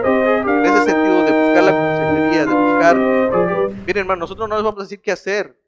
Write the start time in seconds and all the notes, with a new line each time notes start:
0.00 C4 G4 C5 D#5
0.25 G#4
0.41 D4 G4 A#4 F5
0.66 F4
0.85 D#4 G5
1.65 D#3
2.08 D#4
2.45 D4 F4 B4 F5
2.86 C4 G4 C5 D#5
3.31 F3 G#4 D5
3.46 G3 G4 B4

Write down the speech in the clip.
en ese sentido de buscar la consejería, de buscar, miren, hermano, nosotros no les vamos a decir qué hacer.